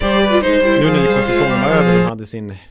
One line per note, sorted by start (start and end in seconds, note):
0.00 0.44 G3
0.00 0.31 G4
0.00 0.22 C5
0.00 0.41 D5
0.22 0.43 B4
0.31 0.41 F4
0.41 0.61 G#3
0.41 0.62 D#4
0.41 0.83 C5
0.41 2.09 C5
0.61 0.82 G3
0.61 0.83 E4
0.83 1.07 F3
0.83 1.25 G#4
0.83 2.09 F5
1.07 1.28 G3
1.26 1.47 G#3
1.26 1.47 F4
1.47 1.68 G3
1.47 1.69 G4
1.69 2.09 F3
1.69 2.09 G#4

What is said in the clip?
nu när liksom säsongen var över, de hade sin